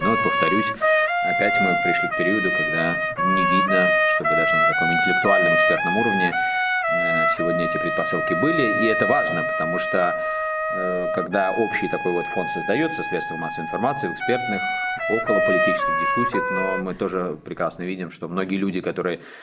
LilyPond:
\new Staff \with { instrumentName = "trumpet" } { \time 4/4 \tempo 4 = 114 cis''4. dis''8 f''2 | dis''2 cis''4 dis''4 | e''4 fis''4 dis''4 gis''4 | fis''4 e''4 dis''2~ |
dis''1~ | dis''4. gis''2~ gis''8~ | gis''2. fis''4~ | fis''8 e''8 dis''4 cis''4 b'4 | }